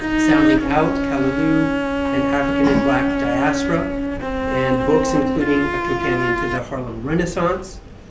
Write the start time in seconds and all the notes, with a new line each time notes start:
0.00 D#4
0.59 C#4
4.21 C4
5.40 F4